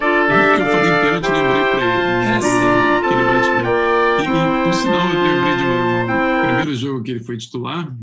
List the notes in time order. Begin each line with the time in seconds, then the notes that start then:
0.00 D4 F4 A4 D5
0.28 G4 E5
0.58 A4 D5 F5
1.20 E4 G4 C5 G5
1.80 F4 A5
2.40 D4 D5 A#5
3.01 C4 A4 A5
3.63 A#3 D5 G5
4.24 C4 E4 C5
4.84 F3 F4 A5
6.05 C4 E4 G5
6.36 A#4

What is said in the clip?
É porque eu falei em pênalti lembrei para ele, lembrei é, que ele bate bem. E, e, por sinal, eu lembrei de uma, uma, primeiro jogo que ele foi titular,